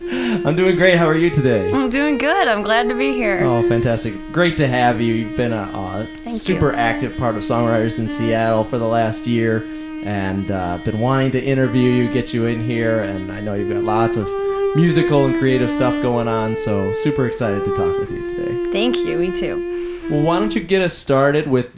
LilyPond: \new Staff \with { instrumentName = "viola" } { \time 4/4 \tempo 4 = 93 f'2 gis'4 ais'4 | gis'4 f'4 dis'2~ | dis'2 d'4 dis'4~ | dis'8 d'8 dis'2.~ |
dis'2 d'4 dis'4~ | dis'4 f'4 g'4 f'8 e'8 | d'4 a'2 g'4 | f'2. e'4 | }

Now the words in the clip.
I'm doing great. How are you today? I'm doing good. I'm glad to be here. Oh, fantastic. Great to have you. You've been a, a super you. active part of Songwriters in Seattle for the last year and uh, been wanting to interview you, get you in here, and I know you've got lots of musical and creative stuff going on, so super excited to talk with you today. Thank you. Me too. Well, why don't you get us started with